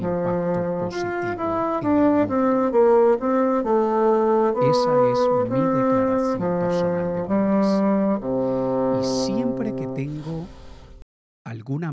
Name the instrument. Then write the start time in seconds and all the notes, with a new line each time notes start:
bassoon
0.00 F3
0.90 F4
1.36 E4
1.82 D4
2.28 C4
2.71 A#3
3.19 C4
3.63 A3
4.53 B3
5.49 C4
6.38 F3
7.27 G3
8.20 C3